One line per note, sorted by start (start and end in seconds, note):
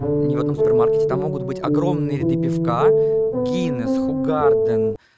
0.00 0.55 D3
0.57 1.09 A3
1.09 1.63 F#3
1.63 2.18 D3
2.19 2.74 E3
2.79 3.32 A3
3.32 3.83 B3
3.83 4.38 C4
4.39 4.94 A3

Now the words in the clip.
ни в одном супермаркете. Там могут быть огромные ряды пивка, Гиннес, Хугарден,